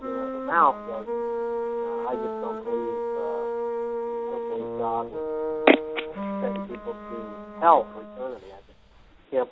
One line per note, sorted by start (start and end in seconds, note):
0.00 0.52 C4
0.55 1.05 G#3
1.05 2.09 A#3
2.10 2.62 A3
2.64 4.57 A#3
4.57 5.09 A#2
5.11 6.14 D#3
6.14 6.66 G3
6.69 8.25 G#3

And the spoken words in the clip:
came out of her mouth was, uh, "I just don't believe, uh, I don't believe God would uh, send people to hell for eternity. I just can't